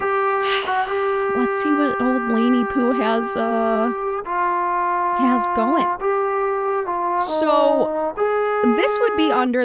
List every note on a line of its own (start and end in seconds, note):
0.00 0.64 G4
0.66 0.87 F#4
0.87 4.24 G4
4.25 5.99 F4
6.00 6.86 G4
6.86 7.27 F4
7.27 8.14 D#4
8.16 9.47 G#4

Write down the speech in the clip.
let's see what old Laney Pooh has uh has going. So this would be under